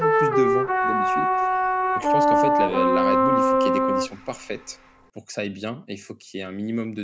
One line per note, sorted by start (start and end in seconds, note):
0.00 0.32 A4
0.32 0.66 G4
0.67 2.02 F#4
2.02 2.70 D4
2.72 4.08 C4